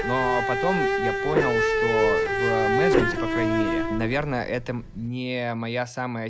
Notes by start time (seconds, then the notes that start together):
0.00 G4
1.40 A4
2.26 G4
3.00 F4
3.15 E4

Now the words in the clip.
Но потом я понял, что в менеджменте, по крайней мере, наверное, это не моя самая